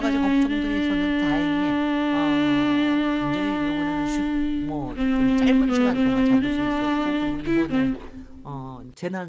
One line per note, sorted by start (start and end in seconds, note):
0.00 0.48 C#4
0.48 4.95 D4
4.95 5.68 C4
5.68 5.93 B3
5.93 6.41 C4
6.41 7.41 D4
7.46 7.69 E4
7.69 7.93 C4